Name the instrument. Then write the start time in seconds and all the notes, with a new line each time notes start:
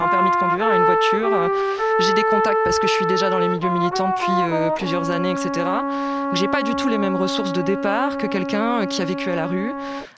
trombone
0.00 F4
0.59 A4
1.22 G4
1.78 A4
3.61 F4
3.91 F#4
4.20 F4
4.49 D#4
4.82 C#4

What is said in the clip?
un permis de conduire, à une voiture, j'ai des contacts parce que je suis déjà dans les milieux militants depuis plusieurs années, etc. Donc j'ai pas du tout les mêmes ressources de départ que quelqu'un qui a vécu à la rue,